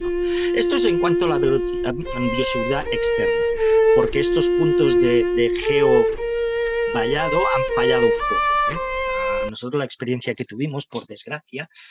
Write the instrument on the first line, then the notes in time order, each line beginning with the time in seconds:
viola
0.00 F4
2.05 C5
2.85 A#4
3.57 A4
4.13 F4
5.62 A4
6.17 A#4
7.18 C5
7.68 A#4
8.19 D5
8.75 C5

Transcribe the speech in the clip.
¿no? Esto es en cuanto a la bioseguridad externa, porque estos puntos de, de geo vallado han fallado un poco. ¿eh? A nosotros la experiencia que tuvimos, por desgracia,